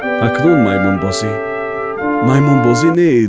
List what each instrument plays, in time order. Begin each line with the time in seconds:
0.00 tuba B3, trombone G4, horn D5, trumpet G5
0.46 trumpet F5
0.97 tuba C#4, horn A4, trumpet E5
1.96 tuba D4, trombone F4, trumpet F5